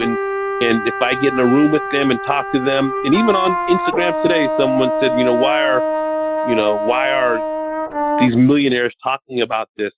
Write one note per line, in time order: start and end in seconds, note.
0.00 3.14 G4
3.14 3.93 F4
3.95 7.90 D#4
7.91 8.29 D4